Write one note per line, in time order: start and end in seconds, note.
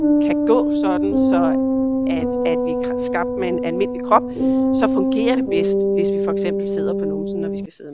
0.00 1.09 D4
1.11 2.18 C4
2.18 4.36 B3
4.38 5.46 C4
5.46 7.65 G3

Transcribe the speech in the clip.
kan gå sådan, så at, at vi er skabt med en almindelig krop, så fungerer det bedst, hvis vi for eksempel sidder på numsen, når vi skal sidde